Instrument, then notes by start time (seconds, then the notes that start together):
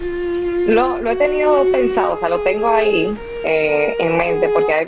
viola
0.00 F4
1.05 F#4
2.10 G#4
3.16 A#4
4.23 G#4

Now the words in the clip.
Lo, lo he tenido pensado, o sea, lo tengo ahí eh, en mente porque hay